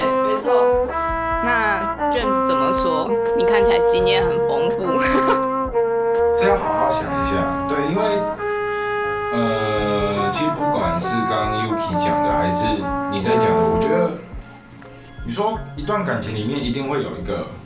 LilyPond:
\new Staff \with { instrumentName = "trombone" } { \time 4/4 \tempo 4 = 136 c'4 b4 e'2~ | e'8 d'8 c'2 ais4~ | ais2. c'4~ | c'4 ais2 dis'4 |
cis'2 dis'4 gis'4~ | gis'2. fis'8 e'8 | d'8 e'8 fis'4. e'8 d'4~ | d'4 cis'4 a2 | }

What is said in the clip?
没错。那 James 怎么说？你看起来经验很丰富。这要好好想一下。对，因为 呃，其实不管是刚刚 Yuki 讲的，还是你在讲的，我觉得 你说一段感情里面一定会有一个